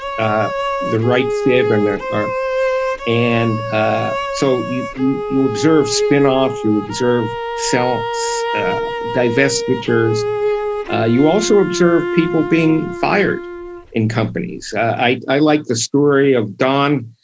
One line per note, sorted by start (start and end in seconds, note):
0.00 0.98 C#5
1.02 1.99 G#4
1.99 2.97 C5
2.98 4.94 C#5
4.97 6.89 G#4
6.89 9.84 A#4
9.86 10.85 G#4
10.87 13.82 F4